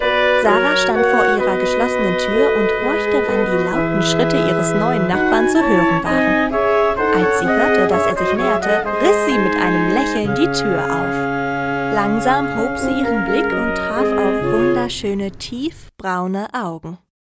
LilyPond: <<
  \new Staff \with { instrumentName = "clarinet" } { \time 4/4 \tempo 4 = 129 d''4 cis''4 fis''4 dis''4~ | dis''1 | e''2. fis''8 gis''8 | a''4 gis''4 e''4 fis''4~ |
fis''4 e''8 dis''8 e''8 fis''8 dis''4 | gis''2 f''2~ | f''1~ | f''4 dis''2 cis''4 | }
  \new Staff \with { instrumentName = "trumpet" } { \time 4/4 b'4 ais'4 cis''4 b'4~ | b'1~ | b'1 | cis''4 dis''4 cis''4 c''8 cis''8 |
dis''4 cis''8 c''8 cis''8 dis''8 c''4~ | c''2 gis'2~ | gis'1 | ais'2 gis'2 | }
  \new Staff \with { instrumentName = "viola" } { \time 4/4 fis'1~ | fis'2 gis'4 a'8 fis'8 | gis'2. fis'4 | e'4 dis'4 gis'4 a'4 |
gis'4. fis'8 gis'8 a'8 gis'4 | dis'2 cis'2~ | cis'1~ | cis'2 c'4 f'4 | }
  \new Staff \with { instrumentName = "tuba" } { \time 4/4 b4 fis4 ais4 b4~ | b4 a4 gis4 b4 | e2. dis'4 | cis'4 c'4 cis'4 dis'8 cis'8 |
c'4 cis'4 fis4 gis4~ | gis2 cis2~ | cis2. cis'8 c'8 | ais8 gis8 fis4 gis4 cis4 | }
>>